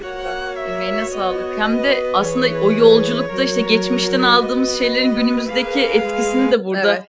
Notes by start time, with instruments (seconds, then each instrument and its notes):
0.00 cello A#3, viola F#4, violin C#5 F#5
0.55 violin E5
1.10 cello B3, violin D#5
1.64 violin B4
2.19 cello E3, viola G#4, violin C#5
3.27 cello F#3, viola F#4, violin A#4
4.36 cello B3, violin B4 D#5
5.48 cello A#3, viola G#4, violin F5
6.02 cello G#3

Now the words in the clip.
Güzel. Emeğine sağlık. Hem de aslında o yolculukta işte geçmişten aldığımız şeylerin günümüzdeki etkisini de burada evet.